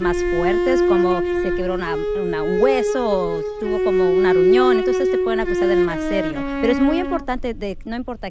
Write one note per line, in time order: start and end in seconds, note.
0.00 1.82 F4
1.83 3.62 G#4
3.62 5.44 F#4
5.44 5.88 F4
5.88 6.33 D#4
6.34 7.25 C#4